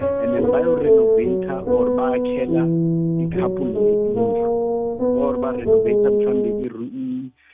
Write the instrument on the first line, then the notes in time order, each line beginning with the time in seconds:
tuba
0.00 C#4
0.42 B3
0.83 A3
1.23 F#3
1.66 B3
2.47 E3
3.34 F#3
3.73 G#3
4.16 A#3
4.99 B3
5.66 A3
5.84 G#3